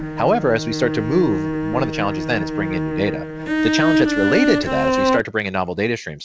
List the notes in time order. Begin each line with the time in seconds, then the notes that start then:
0.00 D#3
3.46 D#4
4.04 D4
4.66 C4